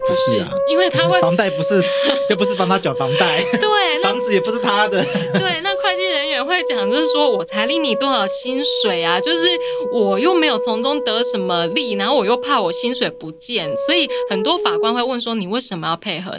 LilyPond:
\new Staff \with { instrumentName = "horn" } { \time 4/4 \tempo 4 = 128 c''4 cis''4 c''4 cis''4~ | cis''4 b'8 ais'8 b'2~ | b'1 | cis''2 b'2 |
cis''2 b'2~ | b'1~ | b'1~ | b'4 cis''4 b'8 a'8 gis'4 | }